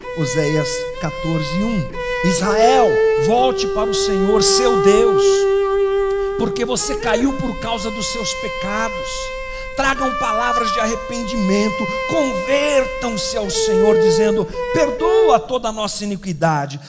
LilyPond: \new Staff \with { instrumentName = "viola" } { \time 4/4 \tempo 4 = 124 b'2 c''2 | b'4 a'2 g'4~ | g'1~ | g'2 gis'8 ais'8 c''4~ |
c''1~ | c''8 d''2 c''4.~ | c''2.~ c''8. ais'16 | a'2 b'4 a'4 | }